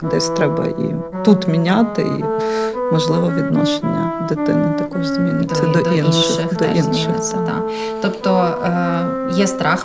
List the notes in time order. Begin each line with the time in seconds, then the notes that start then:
0.02 E3
1.11 F#3
1.65 G#3
2.19 A3
2.72 B3
3.25 C#4
3.53 D4
3.81 E4
4.35 D4
4.90 C#4
5.47 B3
5.99 E3
6.53 A3
8.20 B3
8.72 C4